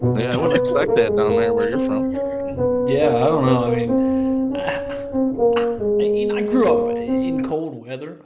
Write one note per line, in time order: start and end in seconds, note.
0.01 0.41 B2
0.41 0.84 B3
0.87 1.07 A#3
1.07 1.28 G#3
1.29 1.72 A#3
1.72 2.13 C4
2.13 2.56 C#4
2.57 3.00 B3
3.00 3.43 A#3
3.44 3.65 B3
3.65 3.87 A#3
3.88 4.50 C4
4.50 5.12 C#4
5.12 5.33 C4
5.37 5.78 A#3
5.78 6.64 G#3
6.64 7.07 A#3
7.07 7.50 C4